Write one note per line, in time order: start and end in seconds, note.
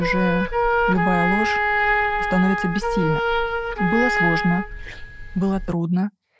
0.00 0.47 B4
0.51 0.95 A#4
0.95 2.81 G#4
2.81 3.75 A#4
3.75 4.69 G#4